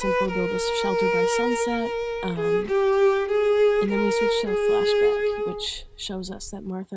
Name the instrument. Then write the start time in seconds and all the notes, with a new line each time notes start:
violin
0.00 B4
0.28 A#4
2.35 G#4
2.68 G4
3.28 G#4
3.89 A#4
4.45 G#4